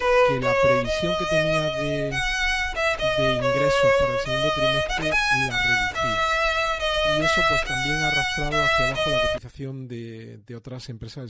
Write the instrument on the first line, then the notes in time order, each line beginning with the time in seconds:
violin
0.00 B4
0.41 C#5
0.84 D#5
2.10 F#5
2.75 E5
2.98 D#5
3.41 C#5
4.25 D#5
4.88 F#5
5.02 D#5
5.11 G#5
5.50 F#5
5.95 E5
6.79 D#5
7.21 E5
7.65 F#5
8.51 E5
8.94 D#5